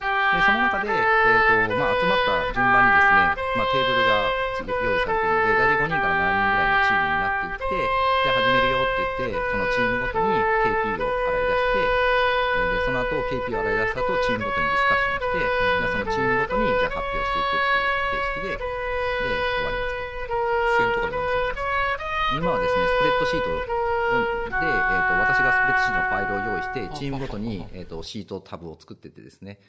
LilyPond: \new Staff \with { instrumentName = "oboe" } { \time 4/4 \tempo 4 = 71 g'4 a'4 b'4 g'4 | c''4. b'8 a'4 g'4~ | g'4 c''2 b'4 | a'4 b'2. |
a'8 b'8 cis''4 b'4 a'8 b'8 | cis''2 b'2 | ais'4 b'8 cis''8 dis''8 b'4. | ais'4 fis'2. | }